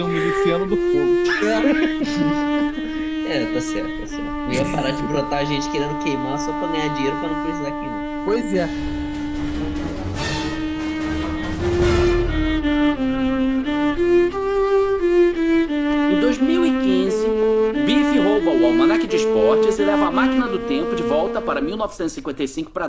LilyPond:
\new Staff \with { instrumentName = "viola" } { \time 4/4 \tempo 4 = 88 g'4 f'4 dis'4 d'4 | dis'2 d'2~ | d'1~ | d'2. dis'4~ |
dis'4 f'4 dis'8 d'8 c'4 | d'8 f'8 g'4 f'8 e'8 d'4 | c'4 a4 d'4 e'4 | a4 d'8 c'8 ais2 | }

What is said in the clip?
um miliciano do fogo. É, tá certo, tá certo. Não ia parar de brotar gente querendo queimar só pra ganhar dinheiro pra não precisar queimar. Pois é. Em 2015, Biff rouba o almanaque de esportes e leva a máquina do tempo de volta para 1955 para